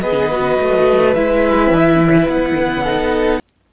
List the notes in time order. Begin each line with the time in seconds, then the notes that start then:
0.00 B3 G#4 B4 D#5
0.31 F#4
0.60 A3
1.14 G#3 E4 E5
1.70 E3
2.28 B3 F#5
2.83 D#4 A4